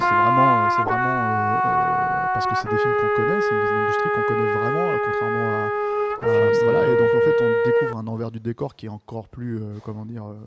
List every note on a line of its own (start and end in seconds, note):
0.00 0.87 F4
0.88 2.65 F#4
2.65 6.18 G#4
6.22 7.93 A#4